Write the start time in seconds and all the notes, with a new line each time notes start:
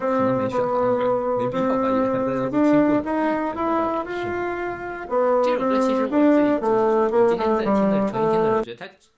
0.00 C4
0.50 B3
1.51 C4
2.51 D4
3.04 D#4
3.55 E4
4.05 F4
5.09 B3
5.58 C4
6.10 D4
6.61 A3
7.10 A#3
7.37 A3
7.64 G3
8.12 A3